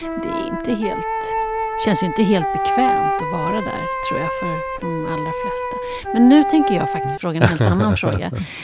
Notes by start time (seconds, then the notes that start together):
0.01 E4
0.81 A4
2.40 G4
3.19 B4
3.58 C5
4.80 B4
6.04 G4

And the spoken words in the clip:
Det är inte helt, känns ju inte helt bekvämt att vara där, tror jag, för de allra flesta. Men nu tänker jag faktiskt fråga en helt annan fråga.